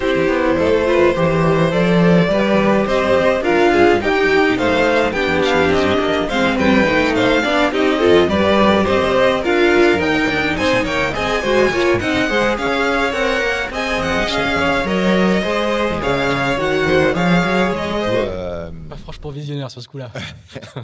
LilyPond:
<<
  \new Staff \with { instrumentName = "violin" } { \time 4/4 \tempo 4 = 105 c''2. d''4~ | d''4 dis''4 f''4 g''4 | f''4 g''8 f''8 dis''4 f''8 g''8~ | g''8 f''4 dis''4 d''4 dis''8~ |
dis''8 f''4 g''4 gis''8 g''8 gis''8~ | gis''4 fis''4 f''4 fis''4 | gis''8 fis''8 f''4 dis''2 | f''4 fis''4 f''4 dis''4 | }
  \new Staff \with { instrumentName = "violin" } { \time 4/4 g'4 a'8 b'8 c''2 | b'4 c''4 ais'8 gis'8 g'4 | c''4 g'2 c''8 b'8~ | b'8 c''8 d''8 g'8 a'8 b'4 c''8~ |
c''8 ais'2 c''8 cis''8 dis''8 | c''8 cis''8 dis''8 c''8 cis''2 | dis''4. cis''4. c''4 | cis''4. c''8 cis''4. c''8 | }
  \new Staff \with { instrumentName = "viola" } { \time 4/4 e'4. f'8 g'4 a'4 | g'2 f'4 dis'4~ | dis'4 d'2 c'4 | dis'4 d'8 dis'8 f'8 g'4.~ |
g'8 f'4 dis'2 gis'8 | fis'8 f'8 dis'8 gis'4. ais'4 | gis'2 ais'4 gis'4~ | gis'4 fis'4 gis'4.~ gis'16 fis'16 | }
  \new Staff \with { instrumentName = "cello" } { \time 4/4 c'8 b8 a4 e4 f4 | g4 c'4 d'4 dis'4 | a4 b4 c'8 ais8 gis8 g8 | a4 b8 c'4 g4 c'8~ |
c'8 d'4 dis'8 d'8 c'8 ais8 c'8 | gis8 ais8 c'8 gis8 cis'4 c'8 ais8 | c'4 cis'4 fis4 gis4 | cis4 dis4 f8 fis8 gis4 | }
>>